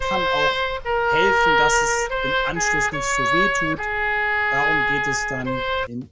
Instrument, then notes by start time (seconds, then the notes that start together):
oboe
0.00 C5
0.84 A#4
2.10 C5
2.55 G#4
2.92 C#5
3.77 G#4
5.45 C5